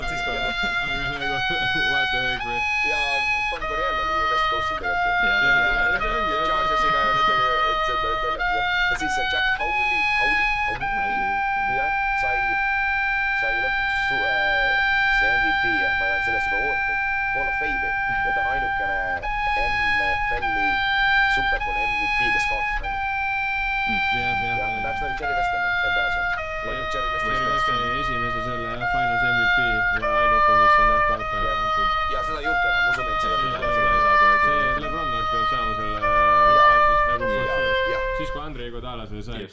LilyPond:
\new Staff \with { instrumentName = "oboe" } { \time 4/4 \tempo 4 = 50 f''4 fis''4 gis''4 dis''4 | f''4 dis''2 f''8 fis''8 | gis''4 g''2.~ | g''1 |
gis''4 g''4 gis''4 g''4~ | g''4 f''4 dis''2 | f''4 d''4 dis''4 f''8 dis''8 | d''4 dis''4 d''4 c''4 | }